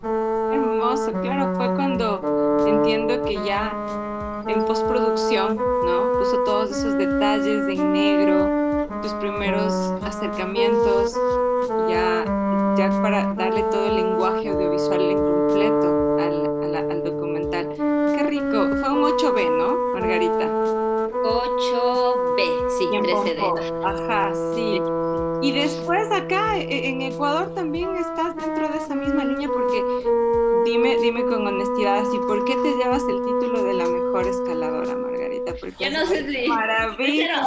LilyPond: \new Staff \with { instrumentName = "bassoon" } { \time 4/4 \tempo 4 = 54 a4 fis4 d4 gis4 | a4 b4 cis'4 d'4 | gis8 fis8 gis8 ais8 b8 a8 g4 | a4 d2. |
d'8 cis'8 b4 a4 b4~ | b4 e2.~ | e4 e'8 dis'8 cis'8 b8 ais4 | b1 | }